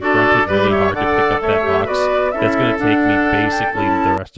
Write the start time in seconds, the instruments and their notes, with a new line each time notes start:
0.00 bassoon D4, clarinet F#4, oboe A4, flute D5
0.47 bassoon G3, clarinet G4, oboe B4
0.69 oboe C#5, flute E5
0.92 bassoon D3, clarinet A4, oboe D5, flute F#5
1.41 bassoon A3, oboe C#5, flute E5
1.62 clarinet G4
1.85 bassoon B3, clarinet F#4, oboe B4, flute D5
2.31 bassoon C#4, clarinet E4, oboe A4, flute E5
2.78 clarinet D4, bassoon D4, flute F#5
3.50 flute G5
3.73 bassoon C#4, clarinet E4, flute A5